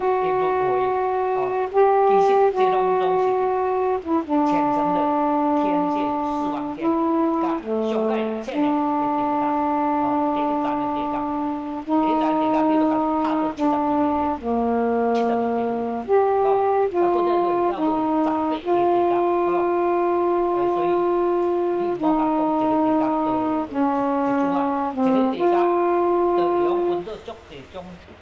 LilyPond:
\new Staff \with { instrumentName = "saxophone" } { \time 4/4 \tempo 4 = 71 fis'2 g'4 fis'4~ | fis'8. e'16 d'2. | e'4 a4 d'2~ | d'2 dis'2 |
d'4 ais2 g'4 | f'4 dis'4 f'2~ | f'2 dis'2 | cis'4. c'8 f'2 | }